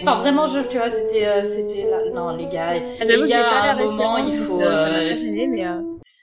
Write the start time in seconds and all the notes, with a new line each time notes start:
0.01 F#3
0.59 B3
0.89 A3
1.20 G#3
1.81 A3
2.11 B3
2.39 C#4
2.68 B3
3.01 A3
3.61 C#4
4.22 D4
4.81 D#4
5.36 E4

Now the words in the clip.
Enfin vraiment je tu vois c'était euh, c'était là. Non les gars ah, les gars à un moment il faut euh, mais euh...